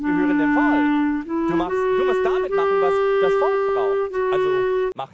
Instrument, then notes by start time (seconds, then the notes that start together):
clarinet
0.00 D4
1.24 E4
1.66 F#4
2.48 G4
4.09 F#4